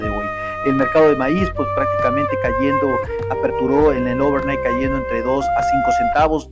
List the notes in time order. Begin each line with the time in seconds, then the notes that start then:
0.00 D#5
1.55 D5
2.28 C5
3.07 A#4
3.86 C5
5.38 F5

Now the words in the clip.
de hoy. El mercado de maíz, pues prácticamente cayendo, aperturó en el overnight cayendo entre 2 a 5 centavos,